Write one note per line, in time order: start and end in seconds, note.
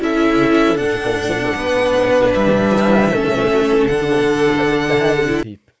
0.00 0.75 C#4
0.00 0.78 E4
0.00 1.57 A4
0.00 0.76 E5
0.75 1.53 D4
0.75 3.12 D4
0.75 2.32 F#5
1.55 2.33 B3
1.55 3.12 B4
2.33 3.11 G3
2.33 3.87 E5
3.11 3.89 A3
3.11 3.90 C#4
3.11 5.43 A4
3.87 5.43 D3
3.87 5.26 D4
3.87 5.42 F#5
5.27 5.43 E4